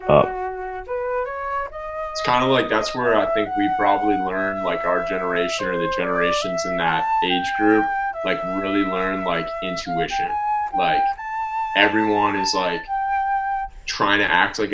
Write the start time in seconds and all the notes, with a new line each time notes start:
0.00 F#4
0.86 B4
1.25 C#5
1.70 D#5
3.02 E5
3.44 F#5
4.30 E5
5.59 C5
6.01 D5
6.41 E5
6.85 A5
7.28 G5
8.13 E5
9.85 F5
10.09 G5
10.26 G#5
10.71 G5
11.16 A5
12.86 G5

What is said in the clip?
up. It's kind of like that's where I think we probably learned, like our generation or the generations in that age group, like really learn like intuition. Like everyone is like trying to act like